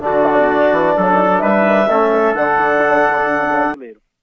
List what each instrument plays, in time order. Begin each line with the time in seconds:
0.00 bassoon D3, trombone D4, trumpet F#4, clarinet D5
0.72 bassoon E3
0.96 bassoon F#3, trumpet A4
1.41 bassoon G3, trumpet B4, clarinet E5
1.88 bassoon A3, trombone C#4, trumpet A4
2.34 bassoon D3, trombone D4, clarinet F#5